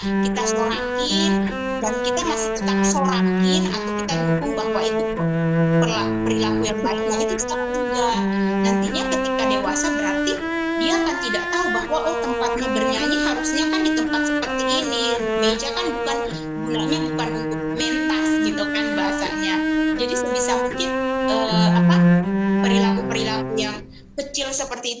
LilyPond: \new Staff \with { instrumentName = "cello" } { \time 4/4 \tempo 4 = 81 g8 a8 b8 g8 c'8 b8 a8 g8 | fis4 gis8 e8 a4 e4 | a,4 a4 b4 g4 | c'4 d'4 e'4 f'4 |
ais4 c'8 d'8 dis'4 d'8 c'8 | ais8 a8 ais4 dis2 | dis'4 d'4 dis'4 b4 | c'4 f4 g4 c4 | }